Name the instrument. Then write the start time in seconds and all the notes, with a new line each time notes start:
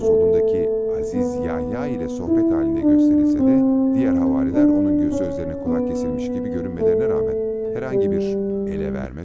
tuba
0.00 A3
1.13 B3
2.26 E4
2.80 D4
3.38 C4
4.53 D4
5.10 C#4
5.65 B3
6.78 A3
7.90 G3